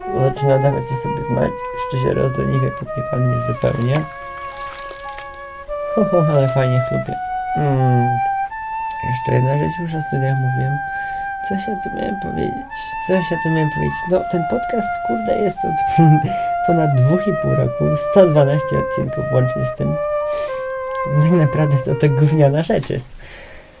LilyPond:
\new Staff \with { instrumentName = "flute" } { \time 4/4 \tempo 4 = 85 fis'8 gis'8 ais'4 b'4 cis''4 | dis''4 cis''2. | d''4 e''4 fis''4 g''4 | a''2 g''2~ |
g''2 a''2 | f''2 g''4 f''4 | dis''4 d''4 c''4 dis''4 | d''4 c''2 ais'4 | }